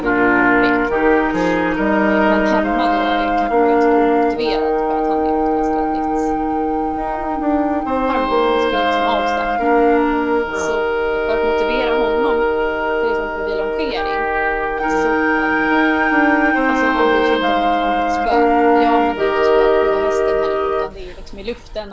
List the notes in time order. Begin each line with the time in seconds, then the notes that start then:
0.00 A#2 D4 F4 A#4
0.89 D#3 D#4 G4
1.32 F3 G#4
1.75 G3 A#4 D#5
2.63 G#3 C5 F5
3.49 A#3 D4 A#4
4.34 D#3 D#4 G5
6.95 D#4
7.40 D4
7.84 C4 C5
8.29 A#3
8.71 G#3 F5
9.59 A#3 D4 A#4
10.01 D#5
10.44 D#3 G4
13.95 G4
14.77 D#4 A#4 G5
15.70 D#4
16.10 D4
16.54 C4 C5
16.96 A#3
17.40 G#3 F5
18.28 A#3 D4 A#4
19.16 D#3 G4 D#5